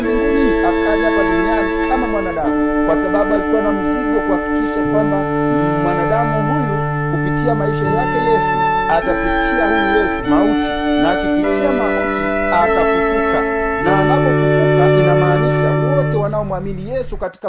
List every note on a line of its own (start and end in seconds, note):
0.00 2.41 A3
0.00 2.40 E4
0.00 2.43 C#5
0.00 2.41 A5
2.41 4.83 D4
2.41 9.03 D4
2.41 11.42 A4
2.41 7.81 F#5
4.84 7.84 D3
7.84 9.02 F#3
7.84 9.01 A5
9.01 10.22 C#4
9.01 10.22 E4
9.01 10.21 G5
10.22 12.62 D4
10.22 11.41 D4
10.22 11.43 F#5
11.41 12.61 G3
11.41 12.60 B4
11.41 13.83 E5
12.60 13.80 A3
12.60 13.82 C#4
12.60 16.20 A4
13.80 16.21 D3
13.80 16.22 F#4
13.80 16.25 D5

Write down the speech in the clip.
mbinguni akaja hapa duniani kama mwanadamu. Kwa sababu alikuwa na mzigo kuhakikisha kwamba mwanadamu huyu kupitia maisha yake yesu atapitia huyu yesu mauti. Na akipitia mauti atafufuka. Na anapofufuka inamaanisha wote wanaomwamini yesu katika